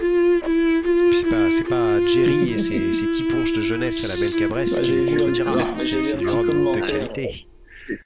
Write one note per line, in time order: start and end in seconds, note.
0.00 0.41 F4
0.45 0.83 E4
0.83 1.23 F4
1.23 1.64 E4
1.65 2.47 F4
2.48 4.12 E4
4.13 4.32 F4
4.32 4.53 E4
4.54 5.74 F4
5.74 6.15 D#4
6.19 6.89 F4
6.89 7.00 D#4